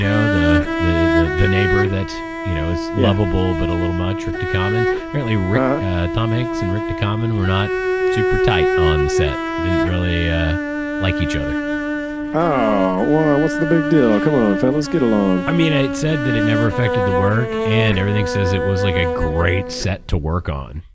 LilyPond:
\new Staff \with { instrumentName = "cello" } { \time 4/4 \tempo 4 = 97 d'4 e'4 fis'4 e'4~ | e'2. fis'4 | e'1 | fis'2. e'4 |
d'1 | cis'4 d'2. | cis'2 d'4 b4 | a4 b2. | }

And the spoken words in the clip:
know, the, the the the neighbor that you know is Yeah. lovable but a little much, Rick Ducommun. Apparently, Rick Uh-huh. uh, Tom Hanks and Rick Ducommun were not super tight on the set. Didn't really uh, like each other. Oh, well, what's the big deal? Come on, fellas, get along. I mean, it said that it never affected the work, and everything says it was like a great set to work on.